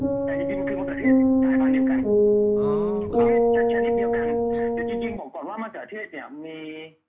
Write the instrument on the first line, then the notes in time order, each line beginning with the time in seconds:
tuba
0.00 C#4
1.03 C4
2.03 G#3
3.13 A#3